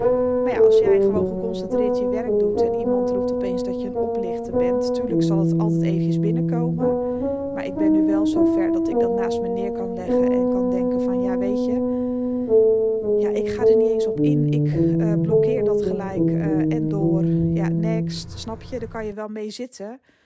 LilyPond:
\new Staff \with { instrumentName = "tuba" } { \time 4/4 \tempo 4 = 106 b4 a8 g8 fis4 b4 | gis8 ais8 b2 ais4 | b4 e2. | b8. cis'4 dis'4 e'4 ais16~ |
ais4.~ ais16 b2~ b16~ | b2 a4 gis4 | a4 d4 e4 a8 gis8 | fis8 e8 dis4 e2 | }